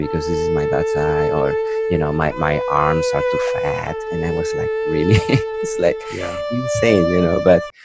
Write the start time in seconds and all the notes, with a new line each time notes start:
0.00 A4
2.30 B4
3.85 A4
6.19 D5